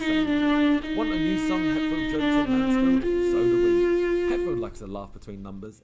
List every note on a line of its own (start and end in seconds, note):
0.00 0.25 D#4
0.25 0.80 D4
0.83 2.19 D#4
2.19 2.45 D4
2.45 2.99 C4
3.02 4.66 F4